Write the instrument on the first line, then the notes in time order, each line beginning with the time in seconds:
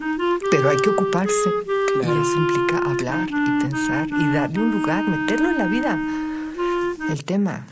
clarinet
0.00 D#4
0.18 F4
0.40 G4
1.22 G#4
1.65 G4
2.04 F4
3.06 D#4
3.29 D4
3.69 D#4
4.07 D4
4.53 D#4
6.55 F4
6.96 D#4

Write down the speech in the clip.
Pero hay que ocuparse. Claro. Y eso implica hablar y pensar y darle un lugar, meterlo en la vida. El tema.